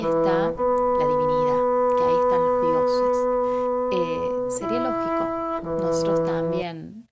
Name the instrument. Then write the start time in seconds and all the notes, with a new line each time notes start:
bassoon
0.00 E3
0.55 B3
4.60 E4
5.62 E3